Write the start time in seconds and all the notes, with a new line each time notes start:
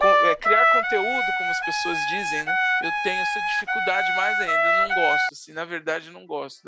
0.00 D5
0.43 E5
0.82 F#5
1.62 G#5
2.45 F#5
2.82 G#5
3.67 F#5
4.46 E5
4.89 F#5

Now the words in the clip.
é, criar conteúdo, como as pessoas dizem, né? Eu tenho essa dificuldade mais ainda. Eu não gosto, assim, na verdade, não gosto.